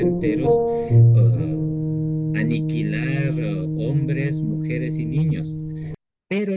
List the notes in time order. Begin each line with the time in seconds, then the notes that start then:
0.00 F3
0.20 D#3
0.44 A#3
0.89 A#2
1.35 D#3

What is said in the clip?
enteros, uh, aniquilar uh, hombres, mujeres y niños. Pero